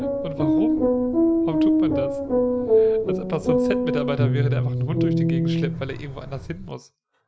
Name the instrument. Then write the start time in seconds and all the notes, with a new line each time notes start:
tuba
0.00 C#4
0.38 D#4
0.80 B3
1.13 E4
1.50 D#4
1.90 C#4
2.29 B3
2.67 A3
3.05 F#3
3.45 B3
4.18 B2
4.93 E3